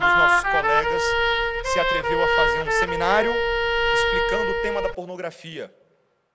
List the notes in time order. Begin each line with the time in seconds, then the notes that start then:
0.00 F4
0.43 G4
0.62 A4
0.82 A#4
1.63 C5
2.02 A#4
2.65 A4
2.87 A#4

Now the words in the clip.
dos nossos colegas se atreveu a fazer um seminário explicando o tema da pornografia.